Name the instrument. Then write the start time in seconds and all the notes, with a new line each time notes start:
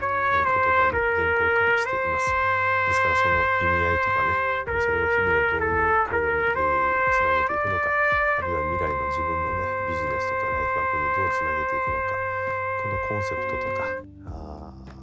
trumpet
0.00 C#5
0.44 C5
0.92 A#4
1.85 C5
4.66 A#4
5.60 A4
6.12 A#4
6.55 C5
7.48 D5
8.42 C5